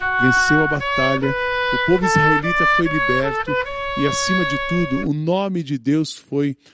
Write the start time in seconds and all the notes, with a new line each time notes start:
0.00 F#4
0.79 C#5
1.21 B4
2.01 A4
2.43 D5
2.84 C#5
3.23 A4
3.46 B4
3.64 C#5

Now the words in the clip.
venceu a batalha, o povo israelita foi liberto e, acima de tudo, o nome de Deus foi